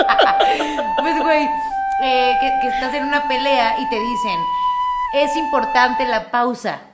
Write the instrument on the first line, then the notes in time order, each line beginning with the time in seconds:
flute
0.00 G5
0.58 A5
1.69 G5
2.83 A5
3.95 B5
5.07 A5